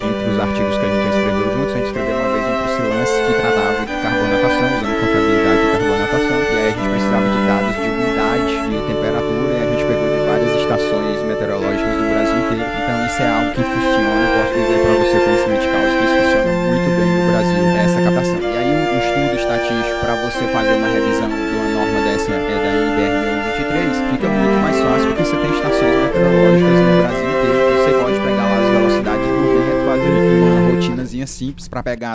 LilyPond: <<
  \new Staff \with { instrumentName = "violin" } { \time 4/4 \tempo 4 = 62 d''2 e''4 fis''4 | g''4 e''4 fis''4 e''4~ | e''4 d''2. | e''4 f''4 g''4 a''4 |
g''4 a''2 f''4 | g''2 a''4 f''4~ | f''4 e''4 d''4 c''8 d''8 | e''4 d''4 c''2 | }
  \new Staff \with { instrumentName = "violin" } { \time 4/4 b'2 c''2 | b'4 a'2 b'4 | a'1~ | a'2 c''2~ |
c''2. d''4~ | d''4 c''8 ais'8 a'2~ | a'4 g'4 f'8 g'8 a'8 b'8 | c''4 b'4 g'4 a'4 | }
  \new Staff \with { instrumentName = "viola" } { \time 4/4 g'2. a'4 | d'4 e'4 d'2 | cis'4 fis'2. | e'4 d'4 e'4 f'4 |
e'4 f'2.~ | f'4 e'2 d'4~ | d'8 c'8 ais8 c'8 d'8 e'8 f'4 | g'4. f'8 e'4 f'4 | }
  \new Staff \with { instrumentName = "cello" } { \time 4/4 g2 c'4 a4 | b4 cis'4 d'4 g4 | a4 d2. | cis'4 d'4 c'8 ais8 a8 ais8 |
c'4 f2 ais4~ | ais4 c'4 cis'4 d'4~ | d'4 g8 a8 ais4 f4 | c'4 g4 c4 f4 | }
>>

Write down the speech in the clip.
entre os artigos que a gente já escreveu juntos, a gente escreveu uma vez um pro Silance que tratava de carbonatação, usando confiabilidade em carbonatação. E aí a gente precisava de dados de umidade, de temperatura, e a gente pegou de várias estações meteorológicas do Brasil inteiro. Então isso é algo que funciona, eu posso dizer para você conhecimento de causa que isso funciona muito bem no Brasil, essa captação. E aí o, o estudo estatístico para você fazer uma revisão de uma norma dessa é, da NBR 6123 fica muito mais fácil porque você tem estações meteorológicas no Brasil inteiro. Então você pode pegar lá as velocidades do vento, fazer uma rotinazinha simples para pegar